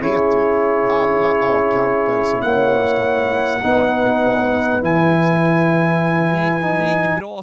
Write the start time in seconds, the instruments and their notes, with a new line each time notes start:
0.00 tuba C#4, trombone E4, horn G#4, trumpet C#5
2.41 tuba A#3, horn C#5, trumpet F#5
3.61 tuba B3, trombone D#4, horn B4
4.80 tuba E3, trombone E4, trumpet G#5
6.61 trombone D#4